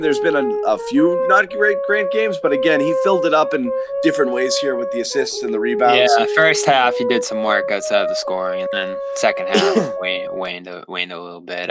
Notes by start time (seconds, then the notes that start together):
0.00 G#4
0.75 A#4
0.95 C5
1.47 C#5
2.42 C5
3.35 C#5
3.64 C5
3.86 C#5
5.10 B4
5.18 A4
5.32 G#4
6.79 B4
7.26 C#5
7.75 D#5
8.23 C#5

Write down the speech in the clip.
There's been a, a few not great Grant games, but again, he filled it up in different ways here with the assists and the rebounds. Yeah, first half he did some work outside of the scoring, and then second half waned, waned, waned a little bit.